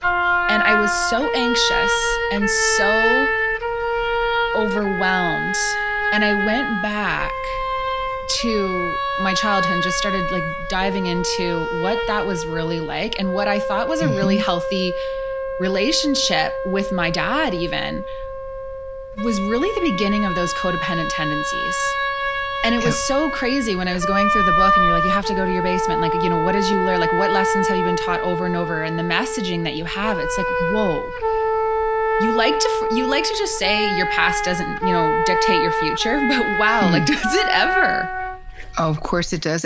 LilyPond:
\new Staff \with { instrumentName = "oboe" } { \time 4/4 \tempo 4 = 50 f'4 ais'4 a'4 ais'4 | gis'2 c''4 cis''4~ | cis''4 ais'2 c''4~ | c''1 |
cis''1 | d''4 a'2.~ | a'4 b'4 a'2 | gis'4 a'4 gis'4 fis'4 | }